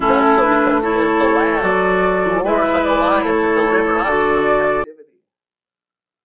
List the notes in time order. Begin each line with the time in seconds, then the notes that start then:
0.00 A3 C#4 E4 A4
0.41 D4 B4
0.81 E4 A4 C#5
1.60 F#3 F#4 D5
2.43 G#3 E4 B4 E5
2.84 D5
3.23 A3 A4 C#5
4.04 D3 F#4 D5